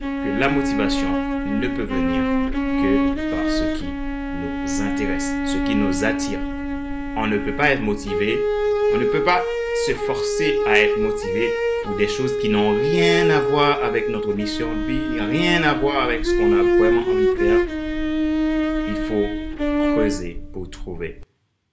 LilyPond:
\new Staff \with { instrumentName = "viola" } { \time 4/4 \tempo 4 = 95 cis'2. c'4 | cis'4 dis'4 cis'2~ | cis'1~ | cis'8. gis'2 ais'4 gis'16~ |
gis'4.~ gis'16 ais'4 gis'4~ gis'16~ | gis'2~ gis'8. dis'4~ dis'16~ | dis'4.~ dis'16 f'4~ f'16 fis'8 f'8 | dis'2. d'4 | }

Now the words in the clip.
que la motivation ne peut venir que par ce qui nous intéresse, ce qui nous attire. On ne peut pas être motivé, on ne peut pas se forcer à être motivé pour des choses qui n'ont rien à voir avec notre mission de vie, rien à voir avec ce qu'on a vraiment envie de faire. Il faut creuser pour trouver